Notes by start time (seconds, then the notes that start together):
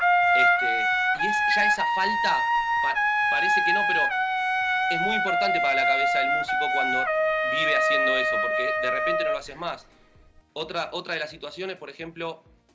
0.00 F5
0.57 F#5
1.18 G#5
1.78 A#5
2.94 G#5
4.10 F#5
5.27 F5
6.47 F#5
7.06 D#5